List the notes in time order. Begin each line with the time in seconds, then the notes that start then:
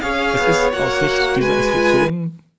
0.00 C#4 G#4 C#5 F5
0.38 B3
0.72 A#3 F#4 F#5
1.39 G#3 B4 G#5
1.73 F4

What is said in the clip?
Das ist aus Sicht dieser Institutionen